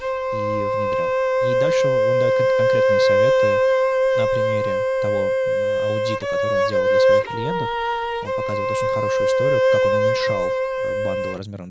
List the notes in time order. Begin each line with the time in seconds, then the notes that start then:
0.00 C5
6.21 C#5
6.72 C5
7.26 A#4
8.25 C5